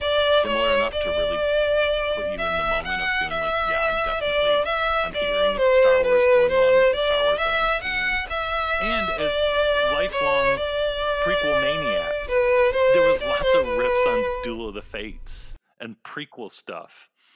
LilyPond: \new Staff \with { instrumentName = "violin" } { \time 4/4 \tempo 4 = 132 d''4 cis''4 d''2~ | d''4~ d''16 e''4 fis''4 e''8.~ | e''4~ e''16 d''4 e''4 d''8.~ | d''16 c''4 b'4 c''4 d''8.~ |
d''16 e''4 fis''4 e''4.~ e''16~ | e''16 d''2 cis''4 d''8.~ | d''2. b'4 | c''4 d''8 c''8 b'2 | }